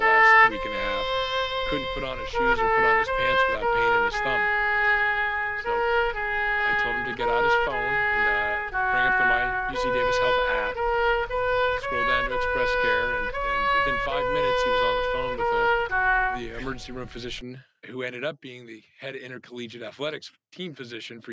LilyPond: \new Staff \with { instrumentName = "oboe" } { \time 4/4 \tempo 4 = 117 a'4 c''2.~ | c''8 ais'8 a'4 c''4 ais'4 | gis'2. ais'4 | gis'2 ais'4 gis'4~ |
gis'4 fis'2 b'4~ | b'4 ais'4 b'4 cis''4 | b'2 cis''4. b'8~ | b'2 ais'4 fis'4 | }